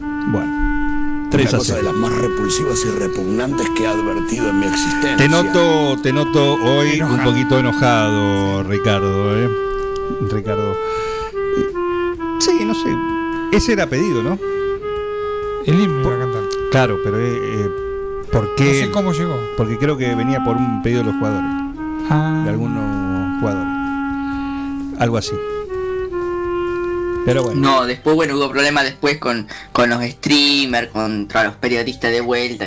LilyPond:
\new Staff \with { instrumentName = "clarinet" } { \time 4/4 \tempo 4 = 69 d'2 fis'2 | e'4 d'2 e'4 | d'2 g'2 | a'4 g'8 f'8 e'2 |
f'8 g'8 gis'4 g'2~ | g'4 gis'2 c'4 | cis'4 dis'4 cis'2~ | cis'4 gis'8 fis'8 f'2 | }